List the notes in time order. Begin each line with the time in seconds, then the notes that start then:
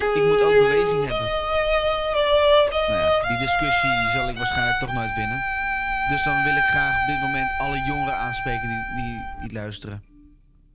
0.00 G#4
1.08 D#5
2.14 D5
2.71 D#5
3.23 F5
4.36 F#5
4.87 G5